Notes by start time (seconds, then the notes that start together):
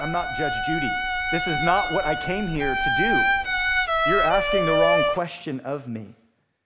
0.00 F#5
2.59 G5
3.44 F#5
3.86 E5
4.29 D5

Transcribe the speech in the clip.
I'm not Judge Judy. This is not what I came here to do. You're asking the wrong question of me.